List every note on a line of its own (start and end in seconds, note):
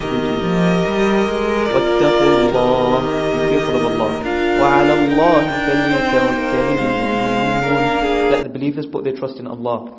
0.00 0.40 D#3
0.00 1.68 G4
0.00 5.89 A#4
0.00 1.64 D#5
0.41 0.83 F3
0.86 1.28 G3
1.28 1.70 G#3
1.64 2.53 F4
1.64 2.49 D5
1.71 2.52 A#3
2.52 4.21 D#3
2.52 4.22 G4
2.52 4.23 D#5
4.21 5.06 D4
4.21 5.08 F4
4.21 5.09 F5
5.07 5.49 D#4
5.07 7.63 D#4
5.07 6.77 G5
5.50 5.91 D4
5.89 6.33 C4
5.89 7.58 C5
6.33 6.75 A#3
6.77 7.62 G#3
6.77 8.43 F5
7.61 8.43 A#3
7.61 8.43 D4
7.61 8.02 A#4
8.02 8.43 G#4